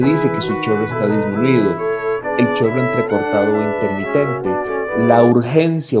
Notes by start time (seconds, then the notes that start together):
0.00 E3 E4 G#4 B4
0.40 D#3 F#4
0.48 F#4
0.67 G#4
0.88 B2 E4 A4
1.10 D#4
1.32 E3 E4 G#4
1.77 A3 A4 C#5
2.22 B3 D4 G#4 D5
2.63 C#4 E4 A4 E5
3.08 D4 F#5
3.53 G#3 B4 E5
3.77 F#3
4.00 G#3 C#4 F#4
4.24 A#3
4.42 B3 D4 D5
4.66 A3 C#4
4.86 G#3 B3 E4